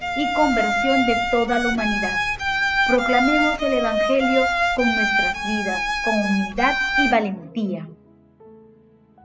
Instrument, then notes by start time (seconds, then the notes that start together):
violin
0.00 F5
1.47 F#5
1.77 G#5
2.39 G5
2.98 F5
3.59 D#5
4.19 F5
4.78 G5
5.34 G#5
6.57 G5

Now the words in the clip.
y conversión de toda la humanidad. Proclamemos el Evangelio con nuestras vidas, con humildad y valentía.